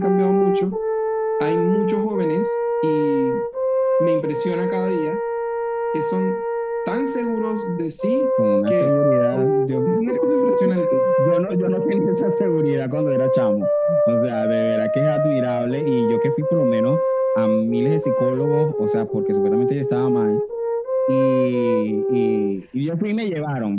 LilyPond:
\new Staff \with { instrumentName = "horn" } { \time 4/4 \tempo 4 = 85 g'4 a'2 ais'4~ | ais'4 c''4 ais'2~ | ais'2.~ ais'16 c''8.~ | c''16 d''4 g'8 a'8 b'4 c''8.~ |
c''16 ais'2 c''4 d''8.~ | d''16 dis''2 ais'4 c''8.~ | c''4 gis'8 c''8 ais'8 gis'8 g'4 | gis'4 ais'8 c''4 b'8 g'4 | }